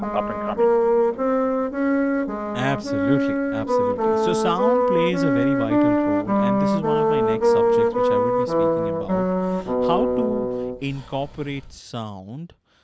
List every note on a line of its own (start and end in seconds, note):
0.00 0.56 G#3
0.56 1.12 A#3
1.17 1.71 C4
1.71 2.26 C#4
2.26 2.83 G#3
2.83 3.66 C#4
3.66 3.94 B3
3.96 4.53 A3
4.55 5.11 B3
5.11 5.67 C#4
5.68 6.24 D4
6.26 6.81 G3
6.81 7.38 A3
7.39 7.91 A#3
7.91 8.46 B3
8.46 9.03 E3
9.07 9.64 F#3
9.64 10.78 B2